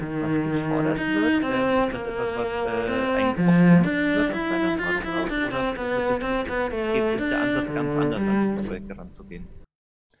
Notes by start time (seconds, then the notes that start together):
0.00 D#3
0.97 D#4
1.42 C4
1.92 A#3
2.87 C4
3.37 F3
3.84 D4
4.32 E4
4.78 F4
5.04 E4
5.29 D4
5.51 C4
5.76 B3
6.21 C4
6.48 B3
6.70 A3
7.18 D4
7.67 D3
8.16 G3